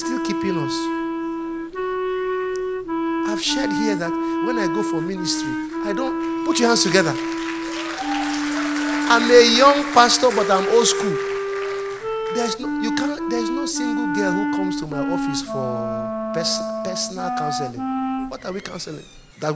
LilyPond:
\new Staff \with { instrumentName = "clarinet" } { \time 4/4 \tempo 4 = 105 e'2. fis'4~ | fis'4 e'4 d'4 e'4~ | e'4 dis'4 e'2~ | e'2 d'2~ |
d'2 g'2~ | g'4 a'4 d'4 e'4 | d'2 cis'4 a4~ | a2 b4 c'4 | }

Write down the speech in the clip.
still keeping us. I've shared here that when I go for ministry, I don't put your hands together. I'm a young pastor, but I'm old school. There's no, you can't, there's no single girl who comes to my office for pers- personal counseling. What are we counseling? That